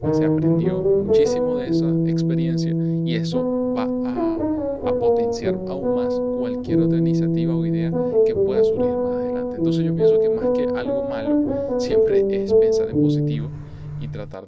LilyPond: \new Staff \with { instrumentName = "tuba" } { \time 4/4 \tempo 4 = 144 dis4 e8 fis8 g8 a8 b4 | e1 | b2 e'8 dis'8 cis'8 b8 | ais4 fis4 b2 |
e2. b8 a8 | g8 a8 b2 e4 | a4 b4 cis'4 d'8 cis'8 | b8 a8 g4 a4 d4 | }